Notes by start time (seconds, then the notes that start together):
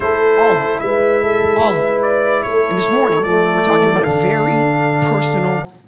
0.00 A3 E4 A4 C5
0.79 G#3 B4 E5
1.22 A4
1.64 B4
2.02 D5
2.42 A3 A4 C#5
3.23 F3 A3 D5
3.65 E3
4.03 D3 D4 F5